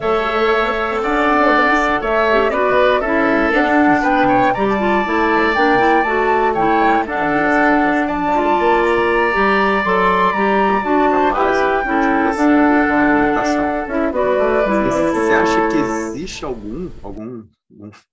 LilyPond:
<<
  \new Staff \with { instrumentName = "flute" } { \time 4/4 \tempo 4 = 119 e''2 fis''2 | e''4 d''4 e''4 fis''4 | g''4 ais''16 a''4.~ a''16 g''4 | a''4 g''4 fis''2 |
a''4. ais''2 c'''8~ | c'''8 ais''4 a''4 g''4.~ | g''8 fis''2. e''8 | d''2 cis''2 | }
  \new Staff \with { instrumentName = "oboe" } { \time 4/4 cis''2 d''2 | cis''4 b'4 a'2 | b'8 cis''8 d''2.~ | d''4 cis''4 a'2 |
d''1~ | d''2 c''8 b'4 a'8~ | a'1 | b'2 a'2 | }
  \new Staff \with { instrumentName = "clarinet" } { \time 4/4 a'1~ | a'8 g'8 fis'4 e'4 d'4~ | d'4 g'8 f'8 e'4 d'8 e'8 | fis'4 e'4 d'2~ |
d'8 f'2 g'4 a'8~ | a'8 g'4 fis'4 g'4 e'8~ | e'8 d'2. e'8 | fis'4 e'2. | }
  \new Staff \with { instrumentName = "bassoon" } { \time 4/4 a2 d'2 | a4 b4 cis'4 d'4 | b4 g4 a4 ais4 | a2 d'2~ |
d'4 ais4. g4 fis8~ | fis8 g4 d'4 e'4 cis'8~ | cis'8 d'4 d4 d'4 cis'8 | b8 a8 g8 e8 a2 | }
>>